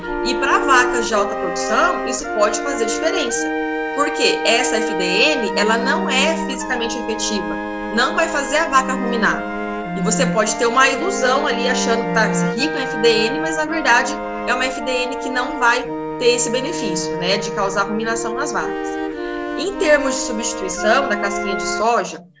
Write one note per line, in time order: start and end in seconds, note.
0.00 1.09 A#3
0.00 1.08 D4
0.00 1.12 F4
0.00 1.10 A#4
1.08 2.18 C4
1.08 2.17 G4
1.08 2.20 C5
1.08 2.19 D#5
2.20 3.31 D4
2.20 3.31 F4
2.20 6.57 A#4
2.20 3.28 F5
3.28 10.40 D#4
3.28 5.47 D#4
3.28 5.46 G5
5.46 6.57 G3
5.46 6.55 A#5
6.57 8.72 G#3
6.57 10.39 C5
6.57 8.74 G#5
8.72 9.27 G3
8.72 9.28 D#5
9.28 9.85 G#3
9.28 12.56 F5
9.85 10.39 F3
10.39 10.94 A#3
10.39 10.94 D4
10.39 13.67 A#4
10.94 11.48 G#3
10.94 11.47 C4
11.47 12.02 G3
11.47 12.55 D4
12.02 12.55 F3
12.55 13.64 D#3
12.55 14.73 D#4
12.55 13.66 G5
13.67 14.75 G#3
13.67 14.76 C5
13.67 15.85 F5
14.74 15.84 A#3
14.74 15.83 D4
14.74 19.67 A#4
15.83 18.57 D#3
15.83 18.01 D#4
15.83 20.76 G5
18.02 18.57 F4
18.57 19.11 D#4
18.57 19.11 G4
19.11 19.65 D4
19.11 19.66 F4
19.65 20.19 C4
19.65 20.75 D#4
19.65 21.82 C5
20.19 20.74 A#3
20.74 21.82 G#3
20.74 21.82 F4
20.74 21.82 F5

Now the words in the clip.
E para vacas de alta produção, isso pode fazer diferença. Porque essa FDN, ela não é fisicamente efetiva, não vai fazer a vaca ruminar. E você pode ter uma ilusão ali achando que está rico em FDN, mas na verdade é uma FDN que não vai ter esse benefício, né, de causar ruminação nas vacas. Em termos de substituição da casquinha de soja,